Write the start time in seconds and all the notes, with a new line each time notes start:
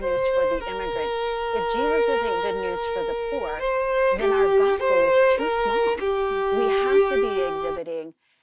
0.00 C5
0.60 A#4
3.59 C5
4.20 G4
4.79 C5
5.38 A#4
5.99 G4